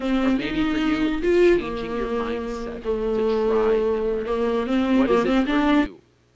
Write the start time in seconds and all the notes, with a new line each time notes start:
0.00 C4
0.41 D#4
1.22 F4
1.60 A#3
2.84 A3
4.26 A#3
4.66 C4
5.07 A#3
5.25 C4
5.46 D4